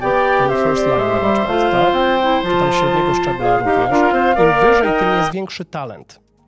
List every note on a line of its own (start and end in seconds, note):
0.00 0.50 B3
0.00 1.46 G4
0.00 0.48 D5
0.00 0.48 G5
0.48 0.96 C4
0.48 3.87 C5
0.48 0.73 E5
0.75 0.98 D5
0.96 1.21 G#3
0.96 1.46 E5
1.21 1.45 G3
1.46 1.71 A3
1.46 2.20 F4
1.46 1.93 F5
1.71 1.91 F3
1.91 2.40 C4
1.91 2.42 G5
2.21 2.44 E4
2.42 3.38 F3
2.42 3.38 F4
2.42 3.38 A5
3.38 3.62 F4
3.38 3.62 G#4
3.38 4.82 F5
3.63 3.88 D#4
3.63 3.87 G4
3.89 4.11 D4
3.89 4.35 F4
3.89 4.13 A#4
4.11 4.35 C4
4.11 4.35 C5
4.35 4.82 A#3
4.35 5.31 A#4
4.35 4.83 D5
4.82 5.30 D#4
4.82 5.32 D#5
4.82 5.31 G5